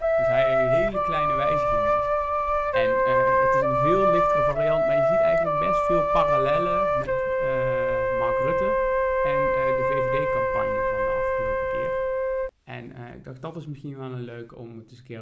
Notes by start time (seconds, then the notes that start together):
0.00 E5
0.93 D5
2.73 C5
3.62 D5
4.54 E5
5.45 D5
7.06 C5